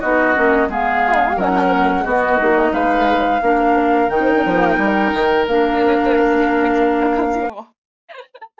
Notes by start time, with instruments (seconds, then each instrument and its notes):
0.00 bassoon B3, clarinet D#4, oboe F#4, flute D#5
0.34 bassoon A#3, clarinet C#4
0.68 bassoon G#3, clarinet B3, oboe G#4, flute F5
1.36 bassoon F#3, clarinet C#4, oboe A#4, flute F#5
2.04 clarinet B3, bassoon B3, oboe F#4, flute D#5
2.36 bassoon A#3, clarinet D#4
2.72 bassoon G#3, oboe B4, flute F5
3.41 bassoon A#3, clarinet D4, oboe A#4
4.09 bassoon D#3, clarinet D#4, flute G5
4.45 bassoon F3
4.77 bassoon G3
5.13 bassoon D#3
5.47 bassoon A#3, clarinet D4, flute F5